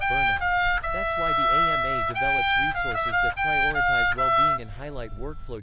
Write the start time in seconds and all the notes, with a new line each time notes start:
0.00 G5
0.40 F5
0.82 E5
2.14 G5
2.74 F5
2.94 E5
3.11 F5
3.36 G5
3.74 F5
4.17 E5